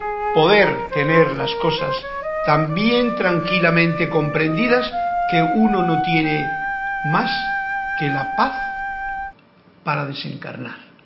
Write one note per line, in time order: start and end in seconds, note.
0.00 0.44 G#4
0.44 0.88 A#4
0.90 1.34 C5
1.37 1.77 A#4
1.77 1.99 C5
2.01 2.22 C#5
2.22 2.66 D#5
2.67 4.44 D5
4.44 4.88 D#5
4.90 5.55 F5
5.55 6.22 F#5
6.22 9.33 G5